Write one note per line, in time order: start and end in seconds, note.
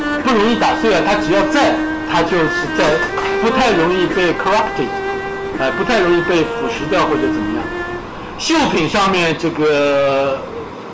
0.00 0.21 D4
0.21 2.27 D#4
2.28 2.66 F4
2.66 2.86 D#4
2.90 3.09 F4
3.09 3.48 G4
3.48 3.68 C4
3.69 3.89 D4
3.89 4.10 D#4
4.13 4.30 F4
4.30 5.53 G4
5.57 6.35 F4
6.35 6.76 A#3
6.76 7.59 D#4
7.62 8.03 F4